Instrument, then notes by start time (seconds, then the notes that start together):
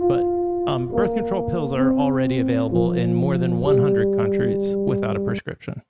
tuba
0.00 F4
0.92 A#3
1.78 C4
2.71 F3
3.64 G3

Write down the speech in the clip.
But um, birth control pills are already available in more than 100 countries without a prescription.